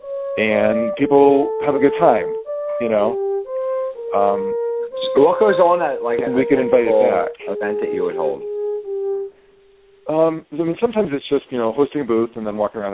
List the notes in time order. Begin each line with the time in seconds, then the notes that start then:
0.00 C#5
0.49 D5
0.97 A4
2.45 D5
2.96 G4
3.45 C5
3.95 A#4
4.91 C5
5.89 A#4
7.40 G#4
8.09 G4
8.37 G#4
8.83 G4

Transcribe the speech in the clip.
and people have a good time. You know, um, what goes on at like We a can invite it back. event that you would hold? um, I mean, sometimes it's just you know hosting a booth and then walking around